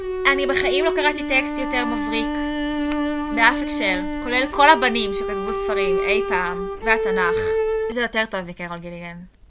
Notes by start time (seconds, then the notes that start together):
0.00 F#4
1.12 D4
4.52 G4
6.81 A4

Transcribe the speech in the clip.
אני בחיים לא קראתי טקסט יותר מבריק באף הקשר, כולל כל הבנים שכתבו ספרים אי פעם, והתנ"ך. זה יותר טוב מקרול גיליגן.